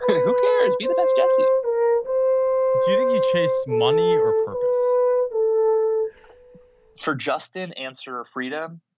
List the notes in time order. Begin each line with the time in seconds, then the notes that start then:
0.00 B4
0.82 C5
1.63 A#4
2.05 C5
3.68 A4
4.51 B4
5.31 A4